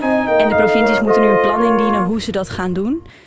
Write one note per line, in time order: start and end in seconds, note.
0.00 0.27 C4
0.00 1.03 D#4
0.00 0.80 D#5
0.00 0.27 G#5
0.27 0.53 A#3
0.27 0.51 G5
0.51 0.78 A3
0.51 1.03 F5
0.78 1.04 A#3
0.78 1.04 C#5
1.04 1.56 A3
1.04 2.10 F4
1.04 1.55 C5
1.04 1.57 D#5
1.55 2.09 A#3
1.55 2.07 A#4
1.55 2.08 C#5